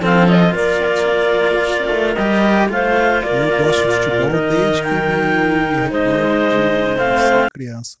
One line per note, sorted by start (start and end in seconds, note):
0.00 0.54 F3
0.00 0.28 C4
0.00 0.53 A4
0.00 0.27 F5
0.27 2.16 F4
0.27 0.54 D#5
0.53 1.88 A#3
0.53 2.67 A#4
0.53 2.14 D5
1.88 2.15 A3
2.14 2.68 G3
2.14 2.68 G4
2.14 2.68 D#5
2.68 3.22 A3
2.68 4.29 F4
2.68 3.26 C5
2.68 3.22 F5
3.22 3.77 A#3
3.22 5.90 A#4
3.22 4.29 D5
3.78 4.31 A#2
4.31 5.90 D#3
4.31 6.96 D#4
4.31 4.83 D#5
4.83 5.90 G5
5.90 6.97 G#3
5.90 7.49 C5
5.90 6.98 D#5
6.96 7.49 A3
6.96 7.49 C4
6.96 7.49 F5